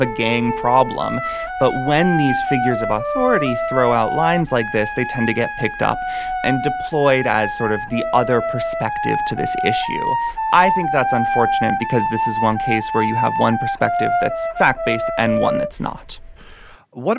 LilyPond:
\new Staff \with { instrumentName = "flute" } { \time 4/4 \tempo 4 = 122 a'2 e''4 fis''4 | g''4 fis''8 e''8 d''4 e''4 | fis''4 gis''2. | fis''2 gis''2 |
e''2 gis''4 fis''4 | ais''4 a''4 g''2 | a''4. g''8 a''4. g''8 | f''4 e''8 f''16 g''16 e''4 d''4 | }